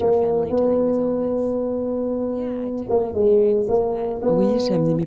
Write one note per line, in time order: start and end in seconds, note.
0.00 0.49 A#3
0.49 2.86 B3
2.89 3.14 A#3
3.14 3.66 G#3
3.68 4.21 A#3
4.22 5.00 B3